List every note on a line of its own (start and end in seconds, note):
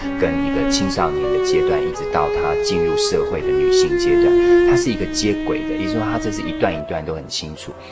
0.01 0.96 C#4
0.96 1.93 F#4
1.94 3.39 G#4
3.40 3.88 F#4
3.88 4.85 F4
4.85 6.78 D#4